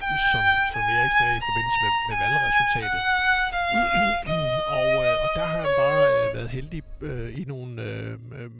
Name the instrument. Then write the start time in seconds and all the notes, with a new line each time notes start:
violin
0.00 G5
0.73 G#5
1.41 A#5
2.10 G#5
2.81 F#5
3.52 F5
4.26 D#5
5.64 C#5